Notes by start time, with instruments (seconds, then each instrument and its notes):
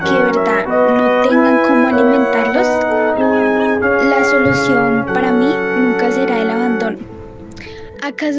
0.00 tuba F#3, trombone C#4, horn A#4, trumpet F#5
0.35 trumpet E5
0.64 tuba B3, trombone F#4, horn B4, trumpet D#5
1.28 trombone E4, tuba E4, trumpet G#5
1.90 tuba A#3, horn C#5, trumpet F#5
2.52 tuba B3, trombone D#4, horn B4
2.87 horn A4
3.15 tuba C4, horn G#4, trumpet G#5
3.80 trombone C#4, tuba C#4, trumpet F5
4.45 tuba C#3
5.06 tuba F#3, horn A4, trumpet F#5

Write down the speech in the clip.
que verdad no tengan cómo alimentarlos, la solución para mí nunca será el abandono. ¿Acaso